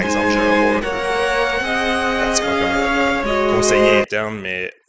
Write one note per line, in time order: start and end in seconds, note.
0.00 0.82 G#3
0.00 0.81 D#4
0.00 0.81 C5
0.00 0.81 G#5
0.81 1.60 A#3
0.81 1.62 A#4
0.81 1.63 C#5
0.81 2.42 F#5
1.60 2.41 C4
1.60 3.24 G#4
1.60 2.81 D#5
2.42 3.22 C#4
2.42 3.23 F5
2.81 3.62 C#5
3.22 4.04 G#3
3.22 4.04 F#4
3.22 4.04 D#5
3.66 4.04 C5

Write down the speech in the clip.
exemple, j'ai un rôle un peu de, pratiquement comme un conseiller interne, mais